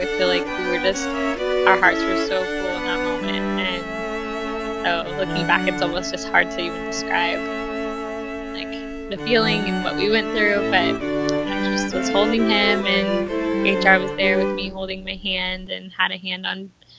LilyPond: <<
  \new Staff \with { instrumentName = "violin" } { \time 4/4 \tempo 4 = 131 fis''4 g''4 fis''8 e''8 d''4 | e''4 fis''2 e''4~ | e''2. fis''4~ | fis''4 e''2.~ |
e''1 | fis''2 e''2 | d''4 g''4 f''4 e''4 | d''4 c''2 b'4 | }
  \new Staff \with { instrumentName = "violin" } { \time 4/4 a'4 b'4 cis''4 b'4 | a'2 b'2 | a'1~ | a'1~ |
a'1~ | a'2~ a'8 e'8 a'8 g'8 | fis'4 b'4 a'4 g'8 a'8 | b'4 a'2 g'4 | }
  \new Staff \with { instrumentName = "viola" } { \time 4/4 d'2 cis'4 fis'4 | e'4 d'2. | cis'2. d'4~ | d'4 cis'2.~ |
cis'1 | d'2. cis'4 | d'2 c'8 d'8 e'8 fis'8 | g'8 f'8 e'4 d'2 | }
  \new Staff \with { instrumentName = "cello" } { \time 4/4 d'8 cis'8 b4 ais4 b4 | cis'4 d'4 b4 g4 | a2. d8 e8 | fis8 d8 a2.~ |
a1 | d8 e8 fis8 d8 a4 a,4 | d4 g4 a8 b8 c'4 | g4 a8 g8 fis8 d8 g4 | }
>>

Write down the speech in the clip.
I feel like we were just our hearts were so full in that moment, and so looking back, it's almost just hard to even describe like the feeling and what we went through. But I just was holding him, and HR was there with me, holding my hand, and had a hand on